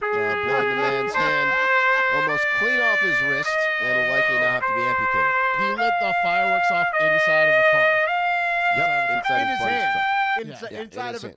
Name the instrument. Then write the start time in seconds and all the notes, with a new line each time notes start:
trumpet
0.01 G#4
1.14 C5
2.28 D5
3.44 D#5
4.61 C5
5.77 F5
6.92 D#5
8.06 F5
9.24 G5